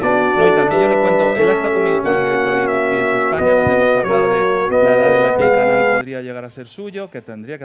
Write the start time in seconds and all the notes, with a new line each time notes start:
0.00 B3 D4 F#4 D5
0.37 A3
0.69 G3 B4 E5
1.36 A3 C#4 A4
1.72 G4
2.02 A#3 F#4 F#5
2.67 E5
3.37 B3 D#5
4.03 F#3 A#3 C#5
4.69 B3 D#5
5.02 A#3
5.37 G#3 G#4 F5